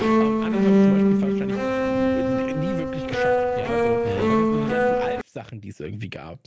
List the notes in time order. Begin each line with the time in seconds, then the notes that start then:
0.00 A3
0.52 G3
1.55 C4
3.12 B3
3.65 A#3
4.20 A3
4.68 B3